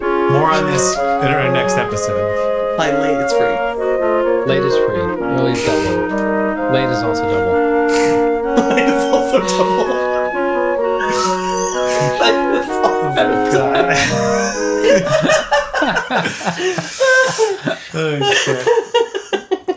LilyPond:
<<
  \new Staff \with { instrumentName = "flute" } { \time 4/4 \tempo 4 = 128 cis''4. dis''8 f''8 fis''8 gis''4 | dis''2 f''2 | dis''4 cis''4 c''4 ais'4~ | ais'4 dis''4 f''2~ |
f''2 fis''2 | ais''4 gis''2 ais''4~ | ais''4 gis''2 fis''4~ | fis''4 f''4 dis''8. cis''16 b'4 | }
  \new Staff \with { instrumentName = "horn" } { \time 4/4 gis'4 ais'8 c''8 cis''2 | c''2 cis''2 | c''4. ais'4 a'8 f'4 | g'8 gis'8 ais'4 c''4 ais'4~ |
ais'2 cis''2 | b'8 ais'8 dis''4 cis''4. b'8 | cis''8 ais'8 dis''4 cis''8 b'8 ais'4 | gis'2 ais'4 gis'4 | }
  \new Staff \with { instrumentName = "clarinet" } { \time 4/4 f'4 fis'4 gis'2~ | gis'2. ais'4 | fis'8 f'4 fis'4 f'16 dis'16 cis'4 | dis'1 |
d'2 cis'2 | fis'2 f'4 fis'4~ | fis'2 f'4 fis'4 | dis'4 cis'4 ais4 dis'4 | }
  \new Staff \with { instrumentName = "bassoon" } { \time 4/4 cis'4 fis4 cis4 f8 fis8 | gis2 cis'4 ais4~ | ais8 a8 ais8 fis8 dis8 f8 ais,4 | dis8 f8 g4 gis4 ais4~ |
ais1 | fis4 b4 cis'8 b8 ais8 gis8 | fis4 b4 cis'4 dis'4 | c'4 cis'4 g4 gis4 | }
>>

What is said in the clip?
More on this in our next episode. If you apply late, it's free. Late is free. Early is double. Late is also double. late is also double. late is also Oh my god. oh shit.